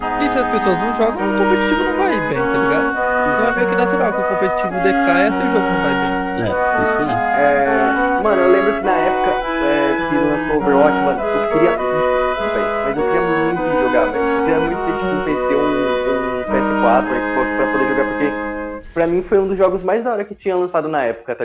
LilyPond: <<
  \new Staff \with { instrumentName = "flute" } { \time 4/4 \tempo 4 = 102 gis'2 ais'4 b'4 | cis''4 dis''4 cis''4 dis''4 | f''4 fis''2 dis''4 | f''4 fis''4 e''4 fis''4 |
gis''2 fis''4 e''4 | dis''4 e''4 fis''2~ | fis''2 dis''2~ | dis''4 c''2. | }
  \new Staff \with { instrumentName = "oboe" } { \time 4/4 dis'2 ais'4. gis'8 | fis'1 | gis'4 ais'2 fis'4 | gis'4 fis'4 cis''4 b'4~ |
b'2 ais'4 b'8 cis''8 | b'2 cis''4 b'4 | cis''8 b'8 ais'4 b'2 | ais'4 gis'2. | }
  \new Staff \with { instrumentName = "clarinet" } { \time 4/4 b2 dis'2 | cis'4 b4 fis4 b4 | cis'2. b4~ | b4 cis'4 gis'4 fis'4 |
e'4. dis'8 cis'4 gis'4 | fis'4 gis'4 fis'8 e'8 dis'4 | cis'4 fis'2. | dis'1 | }
  \new Staff \with { instrumentName = "bassoon" } { \time 4/4 gis,4 gis4 g4 gis4 | ais4 b4 ais4 b4 | cis'4 fis2 b8 a8 | gis4 a8 b8 cis'4 dis'4 |
e'4 e4 fis4 gis8 ais8 | b4 gis4 ais4 b4 | ais4 gis8 fis8 b2 | g4 gis2. | }
>>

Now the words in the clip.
E se as pessoas não jogam, o competitivo não vai bem, tá ligado? Então é Uhum. meio que natural que o competitivo decaia se o jogo não vai bem. É, isso é. É, mano, eu lembro que na época é, que lançou o Overwatch, mano, eu queria muito, velho. Mas eu queria muito jogar, velho. Eu queria muito ter, tipo, um PC, um, um PS4, um Xbox pra poder jogar, porque pra mim foi um dos jogos mais da hora que tinha lançado na época, tá